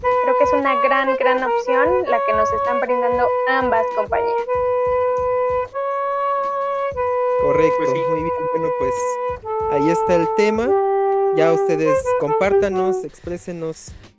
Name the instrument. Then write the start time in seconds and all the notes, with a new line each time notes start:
saxophone
0.02 B4
0.63 C#5
1.04 C5
1.19 B4
1.43 A#4
1.63 B4
2.04 C#5
2.85 B4
4.09 A#4
4.45 B4
5.72 C#5
6.94 B4
9.42 A4
10.62 G4
11.83 C5
12.02 B4
12.24 A4
12.46 G4
12.66 F#4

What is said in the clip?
creo que es una gran, gran opción la que nos están brindando ambas compañías. Correcto, pues muy bien, bueno, pues ahí está el tema. Ya ustedes compártanos, exprésenos